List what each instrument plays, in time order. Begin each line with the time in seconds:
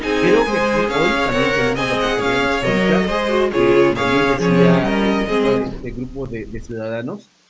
0.00 cello C4, viola D#4, violin G#4 G#5
0.45 cello G#3, viola G#4, violin C5
0.88 cello C#4, violin C#5 F5
1.31 cello C4, viola A#4, violin F#5
1.55 cello A#3
1.75 cello C4, viola G#4, violin D#5 G#5
2.00 violin F#5
2.17 cello C#4, violin C#5 F5
2.62 cello F#3, viola A#4, violin D#5
3.06 cello G#3, viola G#4, violin C5
3.28 viola F#4
3.51 cello C#3, viola F4, violin G#4 C#5
3.95 cello C#4, viola G#4, violin C#5 F5
4.39 cello F3, viola C#4, violin G#4 C#5
4.81 cello G3, violin A#4 D#5
5.27 cello G#3, viola C4, violin G#4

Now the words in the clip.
creo que aquí hoy también tenemos la oportunidad histórica que, como bien decía eh, este grupo de, de ciudadanos,